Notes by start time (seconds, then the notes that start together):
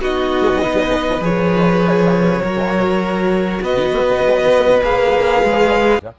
0.00 B3 D#4 F#4 D#5
0.62 B4
1.20 F3 G#4 C#5
2.39 F#3 F#4 A#4
3.61 B3 B4 D#5
4.82 A#3 G#4 F5
5.43 G#3